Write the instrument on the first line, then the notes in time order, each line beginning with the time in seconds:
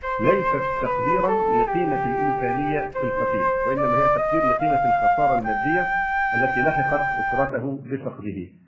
flute
0.02 C5
0.85 B4
1.27 A4
1.66 G4
2.93 C5
3.76 D5
4.16 D#5
4.58 F5
5.43 G5